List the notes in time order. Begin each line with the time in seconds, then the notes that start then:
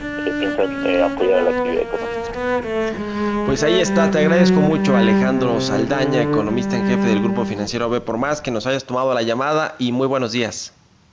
0.00 D4
0.60 C#4
1.18 B3
1.75 A#3
2.34 B3
2.63 A3
2.97 G#3
3.56 A3
3.84 G3
4.11 F#3
4.72 G3
5.28 C3
5.88 D3
6.46 G3